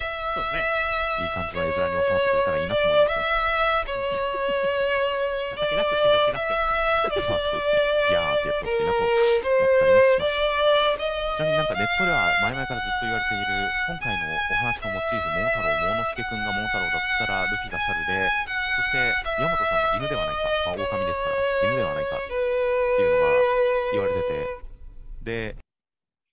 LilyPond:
\new Staff \with { instrumentName = "violin" } { \time 4/4 \tempo 4 = 78 e''2 cis''4. d''8 | e''4 cis''2~ cis''16 d''8.~ | d''16 e''4 d''2 ais'8.~ | ais'16 c''4 d''4 dis''4 f''8.~ |
f''16 fis''2 gis''4 e''8.~ | e''4 fis''2 gis''4 | fis''4 e''4 dis''4 cis''4~ | cis''4 b'2. | }